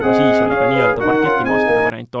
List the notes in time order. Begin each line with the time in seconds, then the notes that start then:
0.00 C4 G#4 D#5 F#5
0.48 C#4 C#5 F5
0.73 B4
0.93 F#4 A#4 F#5
1.01 D#4
1.23 C#4 F4
1.42 C4 D#4 G#4 G#5
1.66 A#3 A#4